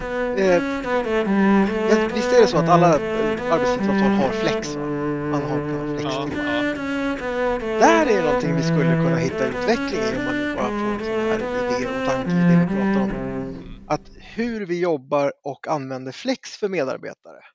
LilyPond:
\new Staff \with { instrumentName = "cello" } { \time 4/4 \tempo 4 = 142 b4 cis'4 b8 a8 g4 | a4 b4 e4 a4 | b4 g4 a4 d4~ | d2. d'4 |
cis'4 b4 a4 b4 | e2 a8 b8 cis'8 a8 | d'4 gis4 a4 b4 | c'4 f4 g4 c4 | }